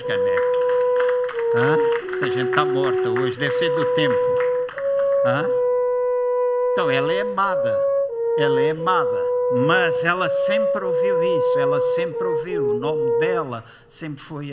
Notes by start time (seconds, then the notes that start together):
0.00 B4
1.33 A#4
2.02 F#4
3.37 B4
4.73 C#5
5.37 B4
7.41 C#5
8.08 A#4
8.77 B4
10.14 C#5
10.80 B4
12.11 A#4
12.47 G#4
12.80 A#4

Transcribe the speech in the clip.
caneco. Hã? Essa gente está morta hoje, deve ser do tempo. Hã? Então, ela é amada. Ela é amada. Mas ela sempre ouviu isso, ela sempre ouviu, o nome dela sempre foi